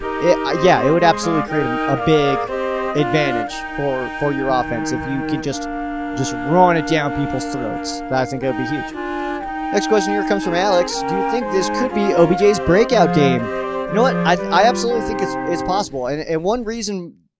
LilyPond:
<<
  \new Staff \with { instrumentName = "flute" } { \time 4/4 \tempo 4 = 121 dis''2~ dis''8 f''8 g''4 | f''4 dis''4 f''4 g''4~ | g''2. f''4~ | f''1~ |
f''4 g''4 gis''4 g''4~ | g''4 gis''4 g''4 gis''4 | f''4. dis''8 f''4 dis''8 d''8~ | d''2 c''2 | }
  \new Staff \with { instrumentName = "flute" } { \time 4/4 ais'4 c''4. d''8 dis''4 | d''4 c''4 ais'2~ | ais'1~ | ais'1~ |
ais'1~ | ais'4 gis'4 ais'4 c''4 | gis'8 ais'8 c''2.~ | c''4 b'4 g'2 | }
  \new Staff \with { instrumentName = "clarinet" } { \time 4/4 g'2 gis'4 ais'4~ | ais'8 gis'8 g'4 f'4 dis'4~ | dis'2. d'4~ | d'1~ |
d'4 dis'4 f'4 dis'4~ | dis'2 cis'4 dis'4 | f'4 g'4 gis'4 g'4 | gis'4 g'8 f'8 dis'2 | }
  \new Staff \with { instrumentName = "cello" } { \time 4/4 dis'4 c'4 gis4 dis'4 | ais4 c'4 d'4 dis'4~ | dis'4 dis2 ais4~ | ais1~ |
ais4 dis'4 d'4 dis'4~ | dis'4 c'4 ais4 gis4 | cis'4 c'4 f4 c'4 | f4 g4 c2 | }
>>